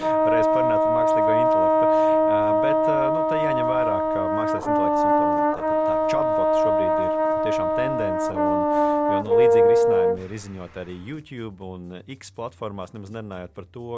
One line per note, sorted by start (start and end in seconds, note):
0.00 4.62 D#4
4.64 5.57 D4
5.57 8.34 D#4
8.34 9.25 D4
9.25 10.17 A#3